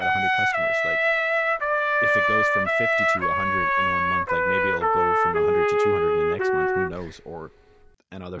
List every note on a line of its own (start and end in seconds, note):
0.00 0.53 F#5
0.53 1.59 E5
1.60 2.65 D5
2.65 3.18 E5
3.20 4.26 C#5
4.27 4.80 B4
4.81 5.34 A4
5.34 6.39 G#4
6.39 6.92 F#4